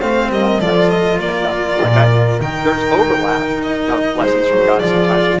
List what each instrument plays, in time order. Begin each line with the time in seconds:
0.00 double bass A3, cello C4, horn C5, violin F5
0.29 double bass G3, horn A#4, violin D#5
0.59 double bass F3, cello F4, horn A4, violin D5
0.89 violin D#5
1.19 double bass A#3, horn A#4, violin D5
1.82 double bass A#2
2.39 double bass D#3, cello D#4, violin G5
3.62 violin D#5
4.21 double bass G#3, horn G#4, violin C5
4.51 double bass F#3
4.79 double bass F3, cello F4, violin D5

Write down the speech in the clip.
Like thank god for that sunset. Thank god. Like i there's overlap of blessings from God sometimes with